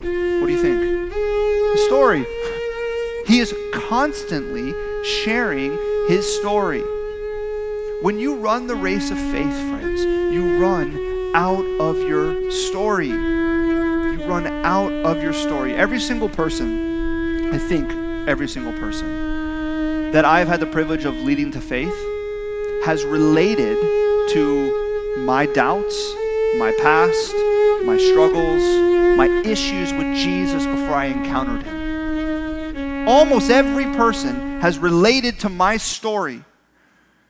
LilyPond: \new Staff \with { instrumentName = "viola" } { \time 4/4 \tempo 4 = 55 f'4 gis'4 ais'4 gis'4~ | gis'1 | cis'4 f'4 fis'2 | e'4 d'2 e'4~ |
e'4 dis'2. | gis'1 | a'4 gis'8 fis'8 f'4 cis'4~ | cis'4 dis'4 cis'2 | }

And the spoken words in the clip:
What do you think? His story. He is constantly sharing his story. When you run the race of faith, friends, you run out of your story. You run out of your story. Every single person, I think every single person that I've had the privilege of leading to faith has related to my doubts, my past, my struggles, my issues with Jesus before I encountered him. Almost every person has related to my story